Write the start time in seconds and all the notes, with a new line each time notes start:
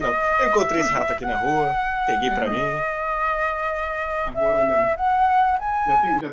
0.00 D#5
0.58 E5
1.22 F#5
2.45 D#5
4.34 E5
4.96 F#5
5.58 G#5